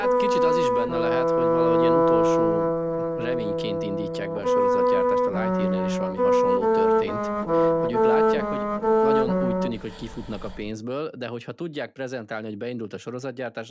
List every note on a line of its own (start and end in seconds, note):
0.00 0.87 B3
0.87 4.40 E3
4.41 5.29 B3
5.31 6.15 F#3
6.15 6.59 B3
6.59 7.03 A3
7.06 7.45 G#3
7.45 7.89 E3
7.92 8.36 A3
8.36 8.80 G#3
8.81 9.25 A3
9.26 9.71 F#3